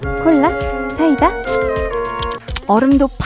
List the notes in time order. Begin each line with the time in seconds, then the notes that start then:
0.00 C#3 C#4 G#4 F5
0.51 C#4
0.72 C4
0.97 A#3 A#4 F#5
1.43 A3 C4 C5 F5
1.68 D#5
1.89 A#3 F4 A#4 C#5